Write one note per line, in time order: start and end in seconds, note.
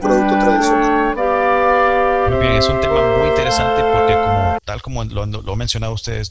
0.00 0.56 G3
0.00 1.17 D4
0.00 0.59 B4
0.00 1.15 G5
0.56 1.13 A3
0.56 1.16 C#5
1.13 2.28 B3
1.13 3.45 G4
1.13 2.31 D5
1.13 2.30 F5
2.28 2.86 C4
2.28 4.58 C5
2.28 3.43 E5
2.88 3.46 A#3
3.43 4.58 A3
3.43 4.58 A4
3.43 4.58 F5